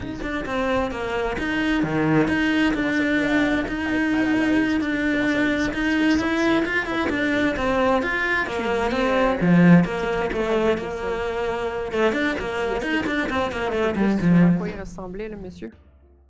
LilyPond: \new Staff \with { instrumentName = "cello" } { \time 4/4 \tempo 4 = 131 dis'8 d'8 c'4 ais4 dis'4 | dis4 dis'4 d'2 | dis'2~ dis'8 d'4.~ | d'8 dis'4 e'4 f'8 e'8 d'8~ |
d'8 c'4 f'4 ais4 c'8~ | c'8 f4 ais4 a4 ais8~ | ais2 a8 d'8 ais4 | dis'8 d'8 c'8 ais8 a8 g8 f4 | }